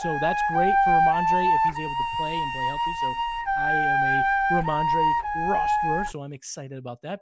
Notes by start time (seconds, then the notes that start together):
0.00 G#5
0.54 G5
1.12 A5
1.74 A#5
3.45 G5
4.63 A#5
5.22 G#5